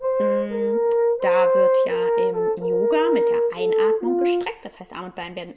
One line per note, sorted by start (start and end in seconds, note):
0.00 0.47 C5
0.50 1.19 A#4
1.19 1.88 C5
1.88 2.33 A#4
2.33 2.57 A4
2.60 3.55 A#4
3.56 4.00 A4
4.00 4.48 F4